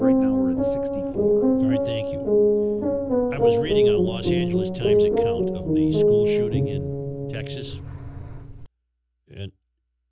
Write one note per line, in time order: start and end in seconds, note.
0.00 0.57 C4
0.57 1.13 C#4
1.16 1.41 G#3
1.41 1.70 C4
1.70 2.25 C#4
2.25 2.81 G#3
2.81 3.09 C#4
3.09 3.37 B3
3.39 3.67 A#3
3.69 3.96 G#3
3.96 4.24 F#3
4.25 4.52 F3
4.52 4.80 F#3
4.83 5.11 G#3
5.13 5.37 A#3
5.37 5.65 F#3
5.65 5.93 D#3
5.93 6.49 G#3
6.53 7.66 C#3